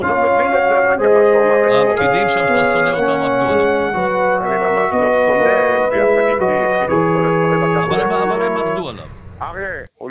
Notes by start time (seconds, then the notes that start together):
0.00 C#4 F4 C#5 F5
0.51 F#4
0.97 G#3 G#4 C5 D#5
1.97 C#4 C#5 F5
2.47 B3
2.93 A#3 C#4 F#5
3.47 G#3
3.93 F#3 F#4 B4
4.43 A#4 E5
4.91 B3 B4 D#5
5.38 A#3
5.90 G#3 E4 E5
6.38 F#3 F#4 D#5
6.88 E3 G#4 C#5
7.85 F#3 F#4 A#4
8.36 E4